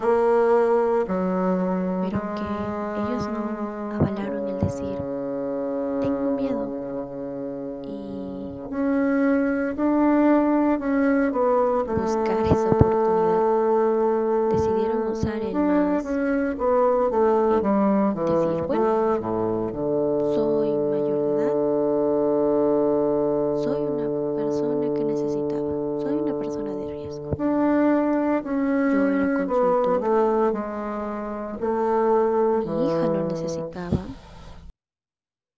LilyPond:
\new Staff \with { instrumentName = "bassoon" } { \time 4/4 \tempo 4 = 57 ais4 fis4 gis2 | cis1~ | cis16 cis'4 d'4 cis'8 b8 a8.~ | a2~ a8. d'8 cis'8 b16~ |
b16 a8 g8 e8 a8 a,8 d4~ d16~ | d1~ | d2 d'4 cis'4 | b8 a8 gis4 a4 e4 | }